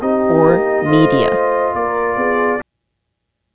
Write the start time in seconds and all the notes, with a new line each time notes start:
0.00 C4 D#4 G4 D#5
0.45 A#3
0.85 A3 F4 C5
1.74 A#3 A#4 D5
2.16 B3 G#4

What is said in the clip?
or media.